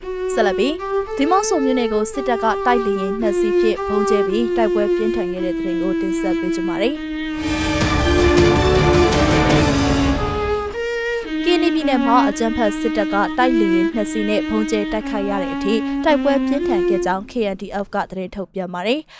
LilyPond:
\new Staff \with { instrumentName = "viola" } { \time 4/4 \tempo 4 = 112 fis'4. g'8 a'2 | g'2 f'4 g'4 | f'2 e'2~ | e'4 dis'2 f'4 |
fis'8 f'8 dis'4 cis'4 gis'4 | ais'4 dis'4 cis'4 dis'4~ | dis'4 e'4 dis'2 | cis'2 c'4 f'4 | }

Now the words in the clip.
ဆက်လက်ပြီးဒီမော့ဆိုမြို့နယ်ကိုစစ်တပ်ကတိုက်လျင်နှက်စီးဖြင့်ဘုံကျဲပြီးတိုက်ပွဲပြင်းထန်ခဲ့တဲ့တဲ့တင်ကိုတင်ဆက်ပေးကြပါမယ်။ကီနီပြည်နယ်မှာအကြမ်းဖက်စစ်တပ်ကတိုက်လေရင်နှစ်စီးနဲ့ဘုံကျဲတိုက်ခိုက်ရတဲ့အထိ တိုက်ပွဲပြင်းထန်ခဲ့ကြောင်း KNDF ကသတင်းထုတ်ပြန်ပါတယ်။